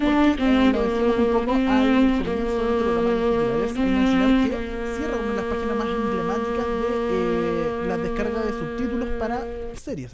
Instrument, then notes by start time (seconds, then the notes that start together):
viola
0.00 D4
0.38 C4
0.74 A#3
1.48 C4
2.26 A#3
3.75 C4
4.50 A#3